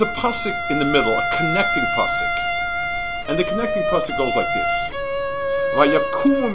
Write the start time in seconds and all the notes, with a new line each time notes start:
0.00 F5
3.25 D#5
4.09 F5
4.92 C#5